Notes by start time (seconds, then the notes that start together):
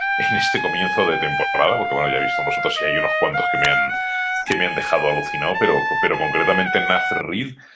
0.00 G5
0.55 G#5
1.10 G5
1.66 F5
2.76 D#5
3.32 F5
3.88 F#5
4.45 G#5
5.54 A5
6.12 G#5
6.65 F#5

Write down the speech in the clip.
en este comienzo de temporada, porque bueno, ya he visto vosotros si hay unos cuantos que me han, que me han dejado alucinado, pero, pero concretamente Nath Reed